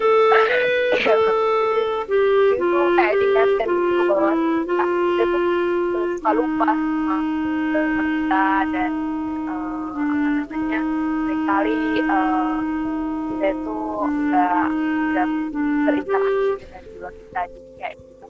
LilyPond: \new Staff \with { instrumentName = "clarinet" } { \time 4/4 \tempo 4 = 116 a'4 b'4 a'2 | g'4 f'4 g'4 f'4 | e'4 f'2. | dis'1~ |
dis'2.~ dis'16 d'8.~ | d'16 dis'2.~ dis'8.~ | dis'2. d'4 | dis'2 d'4 g'4 | }